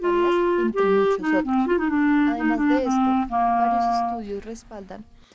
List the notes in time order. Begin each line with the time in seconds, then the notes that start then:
0.00 F4
0.73 G4
1.19 D#4
1.43 C4
1.66 F4
1.78 D#4
1.89 D4
2.36 D#4
2.56 D4
2.81 C4
3.28 A#3